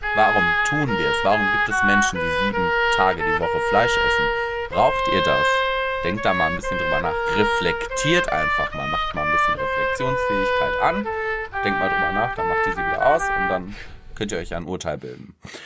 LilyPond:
\new Staff \with { instrumentName = "oboe" } { \time 4/4 \tempo 4 = 141 gis'2 ais'4 gis'4 | fis'4 b'4 ais'4. a'8 | ais'2. c''4~ | c''2~ c''8 cis''4 c''8~ |
c''8 ais'2 c''4 d''8~ | d''8 dis''4 d''4 c''4 b'8~ | b'2 a'4 g'4~ | g'4 a'4 g'8 fis'8 g'4 | }